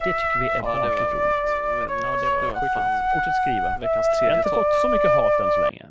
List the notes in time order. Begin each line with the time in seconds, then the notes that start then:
0.00 E5
0.63 D5
1.87 C#5
2.53 F#5
3.81 E5
4.43 D5